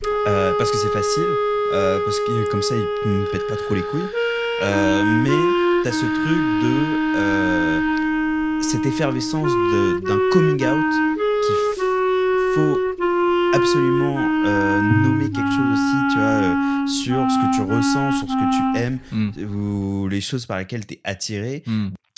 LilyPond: \new Staff \with { instrumentName = "clarinet" } { \time 4/4 \tempo 4 = 102 gis'1~ | gis'2. ais'4 | dis'4 f'4 dis'2~ | dis'1 |
f'4 fis'4 dis'4 gis'4 | fis'2 f'2 | dis'2 cis'2~ | cis'4 c'4 cis'4 c'4 | }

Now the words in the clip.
euh, parce que c'est facile euh, parce que comme ça ils me pètent pas trop les couilles euh, mais t'as ce truc de cette effervescence de d'un coming out qu'il faut absolument euh, nommer quelque chose aussi tu vois euh, sur ce que tu ressens sur ce que tu aimes Mhm. ou les choses par lesquelles t'es attiré Mhm.